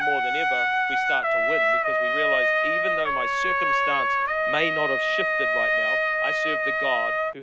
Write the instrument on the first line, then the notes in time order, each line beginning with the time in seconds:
trumpet
0.00 F#5
1.22 E5
1.84 D#5
3.05 C#5
4.27 D#5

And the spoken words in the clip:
more than ever, we start to win because we realize even though my circumstance may not have shifted right now, I serve the God who